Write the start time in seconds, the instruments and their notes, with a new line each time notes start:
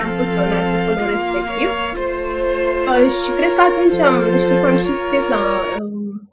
0.00 cello F3, viola C4, violin A4 F5
0.98 viola A#3, cello A#3, violin F4
1.47 violin C#5
1.93 cello A3, viola F4, violin C5
2.91 cello A#3, violin A#4 C#5
3.89 cello F3, violin A4 C5
4.83 cello A#3, violin A#4 C#5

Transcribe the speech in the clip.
am pus-o în articolul respectiv. Și cred că atunci am, știu că am și scris la, um,